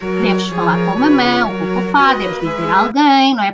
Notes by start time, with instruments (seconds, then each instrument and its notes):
0.00 cello F#3, viola F#4, violin A#4, oboe C#5
0.50 cello F3, violin G#4, viola G#4
0.72 violin A#4
0.96 cello C#3, viola F#4, violin B4
1.24 viola F4
1.46 cello F#3, viola F#4, violin A#4
1.94 cello B3, violin B4, oboe D#5
2.20 cello A#3
2.43 cello G#3, viola G#4, oboe E5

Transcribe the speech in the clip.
deves falar com a mamãe ou com o papá, deves dizer a alguém, não é?